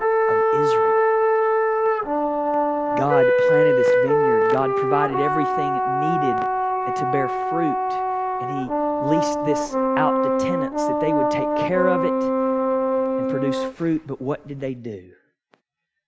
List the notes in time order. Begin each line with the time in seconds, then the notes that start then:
0.00 A4
2.04 D4
3.09 B4
4.07 A4
4.59 G4
5.12 F#4
8.67 D4
9.69 C4
10.71 D4
11.71 C4